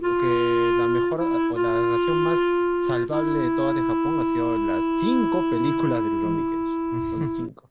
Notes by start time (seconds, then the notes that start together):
0.00 F4
1.15 E4
1.54 F4
3.09 E4